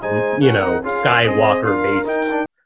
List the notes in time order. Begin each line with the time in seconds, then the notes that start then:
0.00 G#3 D#4 C5 G#5
0.40 A#3 C#4 A#4 F#5
0.61 C4 D#4
0.82 C#4 F4 G#4 F5
1.02 A#4
1.23 C4 G#4 C5 D#5
1.62 D4 F4 A#4 F5
2.05 D#4 G5
2.30 D4